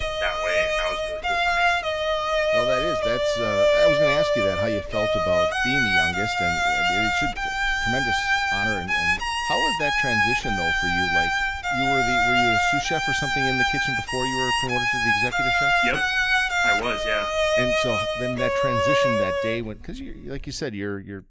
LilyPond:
\new Staff \with { instrumentName = "violin" } { \time 4/4 \tempo 4 = 98 dis''2 f''4 dis''4~ | dis''4 d''2. | dis''4 fis''4 f''2 | g''2~ g''8 gis''8 ais''4 |
gis''4 g''2 f''4~ | f''4 g''2 ais''4 | gis''4 f''4 fis''4 f''8 dis''8~ | dis''2 cis''2 | }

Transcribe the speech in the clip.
that way, and that was really cool for me. No, that is. That's. Uh, I was going to ask you that how you felt about being the youngest, and I mean, it should it's tremendous honor. And, and how was that transition though for you? Like you were the were you a sous chef or something in the kitchen before you were promoted to the executive chef? Yep, I was. Yeah. And so then that transition that day when because you like you said you're you're